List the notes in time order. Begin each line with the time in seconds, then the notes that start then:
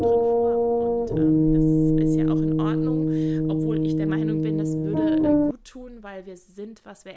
0.00 A#3
1.11 D#3
4.93 D#4
5.23 D4